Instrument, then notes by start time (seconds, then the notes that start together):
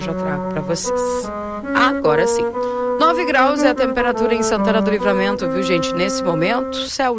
bassoon
0.00 F#3
0.83 B3
1.22 G#3
1.62 C#4
2.03 A#3
2.52 B3
3.33 C4
3.55 D4
3.75 C4
3.95 B3
4.12 A3
4.56 G3
4.97 B3
5.38 C4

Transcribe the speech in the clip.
já trago para vocês. Agora sim. 9 graus é a temperatura em Santana do Livramento, viu, gente? Nesse momento, céu